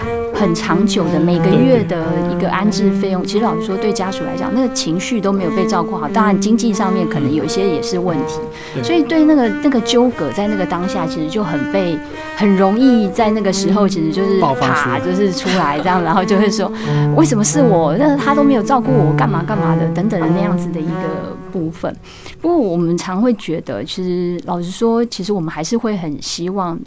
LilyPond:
\new Staff \with { instrumentName = "double bass" } { \time 4/4 \tempo 4 = 89 ais8 a8 g8 f8 e4 f4 | g4 a8 ais8 c'2 | a4 g4 a4 ais4 | dis4 ais8 c'8 d'8 ais8 dis'8 d'8 |
c'4 d'4 dis'4 b8 a8 | g4 a8 b8 c'4 fis8 gis8 | a4 d4 e4 a4 | d4 e4 f4 fis4 | }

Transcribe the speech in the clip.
很长久的每个月的一个安置费用，其实老实说，对家属来讲，那个情绪都没有被照顾好。当然，经济上面可能有一些也是问题，所以对那个那个纠葛，在那个当下，其实就很被很容易在那个时候，其实就是啪，就是出来这样， 然后就会说，为什么是我？那他都没有照顾我，干嘛干嘛的等等的那样子的一个部分。不过我们常会觉得，其实老实说，其实我们还是会很希望。